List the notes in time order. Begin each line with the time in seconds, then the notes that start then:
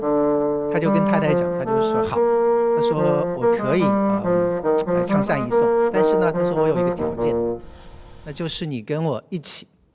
0.00 D3
0.83 G3
1.24 F3
1.64 A3
2.13 A#3
2.96 F3
3.41 A#3
3.57 G#3
3.78 G3
4.23 F3
4.62 D#3
4.86 F3
5.08 G3
5.25 G#3
5.49 A#3
5.93 D#3
6.33 F3
6.54 D#3
6.73 F3
6.96 D#2
7.15 A#2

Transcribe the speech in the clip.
他就跟太太讲，他就说好，他说我可以嗯来唱善意颂，但是呢他说我有一个条件，那就是你跟我一起，